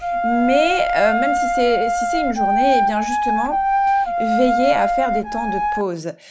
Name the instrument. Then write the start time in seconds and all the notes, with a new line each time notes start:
flute
0.00 F5
2.34 G5
2.89 G#5
3.50 G5
4.05 F5
5.23 G#5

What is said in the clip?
mais euh, même si c'est si c'est une journée, eh bien justement veiller à faire des temps de pause.